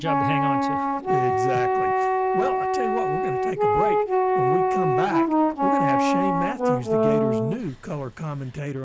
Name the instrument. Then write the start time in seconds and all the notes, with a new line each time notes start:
saxophone
0.00 C#4
1.02 F#4
3.55 G#4
4.05 F#4
5.07 E4
5.27 D#4
5.53 C#4
6.56 B3
6.82 A3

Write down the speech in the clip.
job to hang on to. exactly. Well, I tell you what, we're going to take a break. When we come back, we're going to have Shane Matthews, the Gators' new color commentator